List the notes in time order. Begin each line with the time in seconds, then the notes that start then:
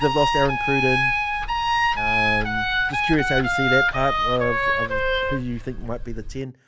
0.00 A#5
0.48 G#5
1.48 A#5
1.96 G#5
2.44 F#5
2.92 G#5
3.18 F#5
3.43 F5
3.93 D#5
4.39 C#5
4.89 C5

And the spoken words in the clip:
They've lost Aaron Cruden. Um, just curious how you see that part of, of who you think might be the 10.